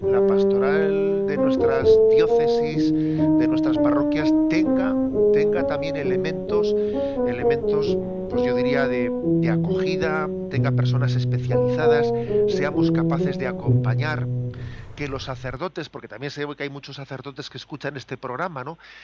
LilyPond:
\new Staff \with { instrumentName = "tuba" } { \time 4/4 \tempo 4 = 132 g2. c'8 ais8 | a4 ais4 dis4 dis'4~ | dis'16 d'4 dis'4 c'4 gis8.~ | gis16 cis'4 fis4 gis4 cis'8 b16~ |
b16 ais8 gis8 fis4 b4.~ b16~ | b16 e4 fis2 b,8.~ | b,4~ b,16 b8. ais4 gis8 fis8 | e4 fis4 b,2 | }